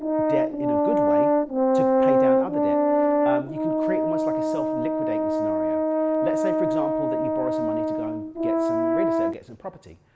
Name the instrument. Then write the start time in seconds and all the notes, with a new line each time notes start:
horn
0.00 D#4
0.51 D4
1.48 C4
2.46 D4
3.46 D#4
8.35 E4